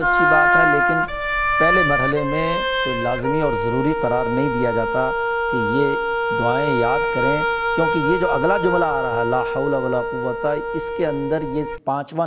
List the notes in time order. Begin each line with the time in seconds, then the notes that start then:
0.00 F4
1.07 D5
2.15 C5
3.22 A#4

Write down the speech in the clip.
اچھی بات ہے، لیکن پہلے مرحلے میں کوئی لازمی اور ضروری قرار نہیں دیا جاتا کہ یہ دعائیں یاد کریں، کیونکہ یہ جو اگلا جملہ آ رہا ہے، لا حول ولا قوت، اس کے اندر یہ پانچواں